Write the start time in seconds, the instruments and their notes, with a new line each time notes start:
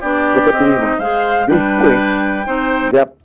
0.00 bassoon B3, clarinet D4, oboe G4, flute D5
0.51 clarinet C4, bassoon C4, flute D#5
0.76 clarinet D#4
0.98 bassoon G#3, clarinet G#4, oboe C5, flute F5
1.46 bassoon G3, clarinet D4, oboe B4, flute G5
2.45 bassoon C4, clarinet D#4, oboe C5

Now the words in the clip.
después tuvimos, después, ya